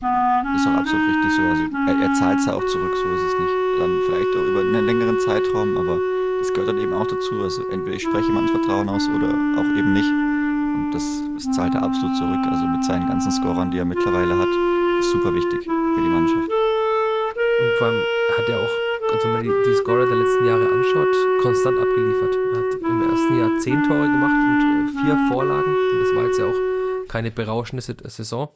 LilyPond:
\new Staff \with { instrumentName = "clarinet" } { \time 4/4 \tempo 4 = 71 b8 cis'8 dis'4 cis'4 fis'4~ | fis'1~ | fis'4. e'4 d'4.~ | d'4. c'2~ c'8~ |
c'8 f'2 e'4 a'8~ | a'8 ais'2 a'8 g'8 fis'8~ | fis'2. e'4 | d'4. cis'8 fis'2 | }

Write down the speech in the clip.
Ist auch absolut richtig so. Also er, er zahlt es ja auch zurück, so ist es nicht. Dann vielleicht auch über einen längeren Zeitraum, aber das gehört dann eben auch dazu. Also entweder ich spreche jemandem Vertrauen aus oder auch eben nicht. Und das, das zahlt er absolut zurück. Also mit seinen ganzen Scorern, die er mittlerweile hat, ist super wichtig für die Mannschaft. Und vor allem hat er auch, also wenn man die, die Scorer der letzten Jahre anschaut, konstant abgeliefert. Er hat im ersten Jahr zehn Tore gemacht und äh, vier Vorlagen. Und das war jetzt ja auch keine berauschende Saison.